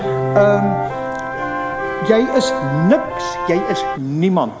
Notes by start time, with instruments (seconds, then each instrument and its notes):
0.00 double bass C3, trombone C4, flute G4 E5
0.45 trombone D4, flute F5
0.88 double bass C4, trombone E4, flute C5 G5
1.35 double bass D4, trombone F4
1.78 double bass E4, trombone G4
2.21 double bass C4, trombone E4
3.07 trombone F4, double bass F4, flute A5
3.53 double bass E4, trombone G4, flute G5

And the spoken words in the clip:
Ehm um, jy is niks, jy is niemand.